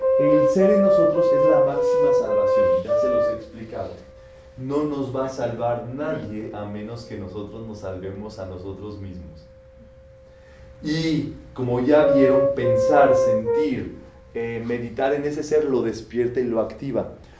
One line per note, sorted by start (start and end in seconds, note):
0.00 0.57 C5
0.59 1.14 D5
1.14 1.71 C5
1.72 2.26 B4
2.26 2.83 C5
2.87 3.39 D5
3.39 11.97 C5
11.99 12.56 C#5
12.60 13.45 C5
13.45 13.73 A#4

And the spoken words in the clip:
el ser en nosotros es la máxima salvación, ya se los he explicado. No nos va a salvar nadie a menos que nosotros nos salvemos a nosotros mismos. Y como ya vieron, pensar, sentir, eh, meditar en ese ser lo despierta y lo activa.